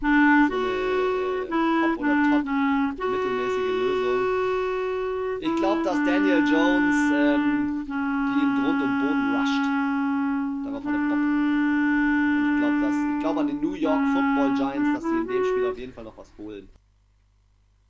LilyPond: \new Staff \with { instrumentName = "clarinet" } { \time 4/4 \tempo 4 = 122 d'4 fis'2 e'4 | d'4 cis'4 fis'2~ | fis'2. e'4 | d'1 |
cis'1~ | cis'2 d'2~ | d'1 | cis'2 d'8 e'8 fis'4 | }